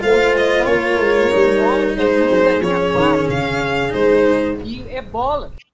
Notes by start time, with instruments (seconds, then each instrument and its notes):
0.00 tuba A3, cello F4, horn C5, violin F5
0.37 violin D#5
0.65 tuba A#3, horn A#4, violin C#5
0.99 tuba G#3
1.30 tuba G3, cello D#4
1.97 tuba G#3, horn G#4, violin C5
2.30 tuba F#3
2.60 tuba F3, cello C#4, violin C#5
2.95 tuba D#3
3.29 tuba C#3, violin F5
3.89 tuba G#3, cello D#4, violin C5